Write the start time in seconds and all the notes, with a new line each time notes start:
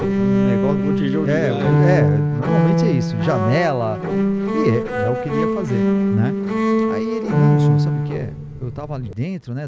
0.00 G3
1.63 D3
2.45 E3
3.23 F#3
4.07 G3
4.46 A3
4.88 B3
5.29 A3
5.67 G3
6.49 A3
7.30 D3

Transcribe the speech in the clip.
um negócio. Botijão de é, gás. é, normalmente é isso, janela. Hum. E é, é o que ele ia fazer, né? Aí ele, não, senhor, sabe o que é? Eu tava ali dentro, né?